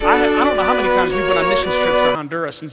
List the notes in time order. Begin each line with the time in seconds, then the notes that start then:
0.00 D4 F#4 A4 D5
0.55 B3 B4
1.09 A#3 C#5
1.63 B3 B4 D5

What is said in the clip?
I, I don't know how many times we've went on missions trips to Honduras and